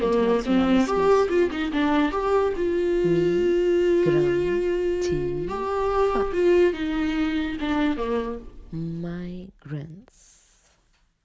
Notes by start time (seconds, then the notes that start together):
0.00 A#3
0.45 C4
0.86 G4
1.29 F4
1.50 D#4
1.72 D4
2.11 G4
2.56 F4
5.48 G4
6.32 F4
6.73 D#4
7.60 D4
7.96 A#3